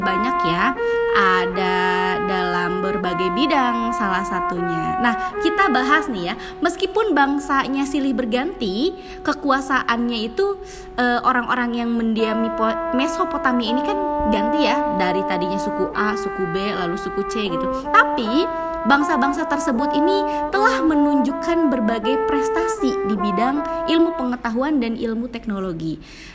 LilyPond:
\new Staff \with { instrumentName = "trombone" } { \time 4/4 \tempo 4 = 79 f'4 ais'4 gis'2 | f'2 fis'4 gis'4 | fis'1~ | fis'1 |
e'2 d'2~ | d'4 g'2 c'8 d'8 | e'4 f'8 e'8 d'4 c'8 d'8 | e'4 a'4 g'8 f'8 e'4 | }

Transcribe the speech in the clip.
banyak ya ada dalam berbagai bidang salah satunya. Nah, kita bahas nih ya, meskipun bangsanya silih berganti, kekuasaannya itu orang orang-orang yang mendiami Mesopotamia ini kan ganti ya dari tadinya suku A, suku B, lalu suku C gitu. Tapi bangsa-bangsa tersebut ini telah menunjukkan berbagai prestasi di bidang ilmu pengetahuan dan ilmu teknologi